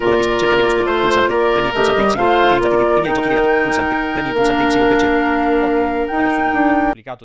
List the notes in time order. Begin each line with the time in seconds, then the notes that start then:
0.00 A#2 F4 A#4 D5
0.42 A#3
0.85 A3 C5
1.28 A#3 A#4 D5
1.73 A3 G4 D#5
1.96 G3
2.15 A3 F4 C5 F5
2.58 A#3 A#4 D5
3.04 D#3 D#4 G5
4.33 A#3 D4 F5
6.07 D#4 G5
6.53 D4